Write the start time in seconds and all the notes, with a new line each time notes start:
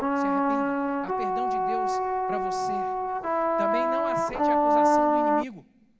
0.00 C#4
1.07 F#4
3.23 E4
4.37 D4